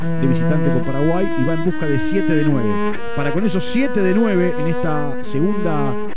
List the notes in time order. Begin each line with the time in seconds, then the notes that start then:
0.00 E3
0.83 E4
1.68 D#4
2.52 G#3
2.95 A#3
3.38 B3
5.24 G#3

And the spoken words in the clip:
de visitante con Paraguay y va en busca de 7 de 9. Para con esos 7 de 9 en esta segunda